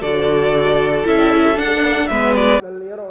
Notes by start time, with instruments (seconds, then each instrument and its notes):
0.00 cello D3, viola F#4, violin A4 D5
1.04 cello C#4, viola E4, violin E5
1.55 viola D4, cello D4, violin F#5
2.07 cello G#3, viola B3, violin B4 E5
2.35 violin D5